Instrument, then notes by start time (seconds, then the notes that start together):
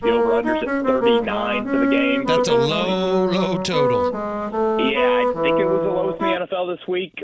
bassoon
0.02 A#3
0.43 D#4
0.65 C#4
0.83 C4
1.00 A#3
1.27 G#3
1.64 C#4
2.24 B3
2.47 A#3
2.69 G#3
2.86 F#3
3.70 B3
4.11 G#3
4.51 A3
4.94 B3
5.33 E3
6.19 E4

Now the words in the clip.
The over unders at 39 for the game. So That's a low, low total. Yeah, I think it was the lowest in the NFL this week.